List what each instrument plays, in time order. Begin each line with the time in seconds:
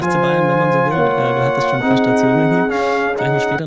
0.00 tuba F3, trombone F4, horn C5, trumpet G#5
0.91 tuba A#3, horn C#5, trumpet F#5
1.81 tuba C4, trombone D#4, horn G#4
2.69 trombone C#4, tuba C#4, trumpet F5
3.17 trombone D#4, trumpet F#5